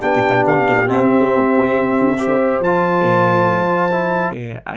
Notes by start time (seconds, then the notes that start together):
0.00 B3 D4 G4 G5
0.46 F5
0.86 C4 E5
2.18 G4 C5
2.60 F3 F4 A5
3.90 E4